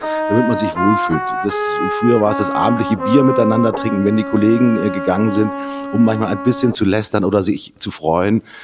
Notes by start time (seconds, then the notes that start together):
0.01 D#4
0.75 F4
1.11 F#4
1.49 G#4
2.25 C#4
2.98 C4
3.74 C#4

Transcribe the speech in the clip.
damit man sich wohlfühlt. Das, früher war es das abendliche Bier miteinander trinken, wenn die Kollegen gegangen sind, um manchmal ein bisschen zu lästern oder sich zu freuen.